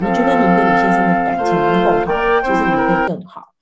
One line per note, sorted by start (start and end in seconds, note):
0.00 1.38 F3
0.00 1.40 C4
0.00 1.37 A4
0.00 2.05 F5
1.37 2.06 A3
1.37 2.06 F4
1.37 2.06 C5
2.05 2.41 A#3
2.05 2.41 A#4
2.05 2.42 D5
2.05 3.08 G5
2.42 3.08 C4
2.42 3.08 E4
2.42 2.76 C5
2.76 3.08 A#4